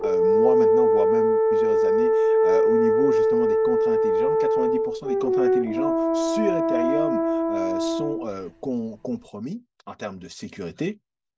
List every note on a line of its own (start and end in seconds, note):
0.00 5.03 A4
5.03 5.24 G4
5.24 5.65 F#4
5.65 8.28 E4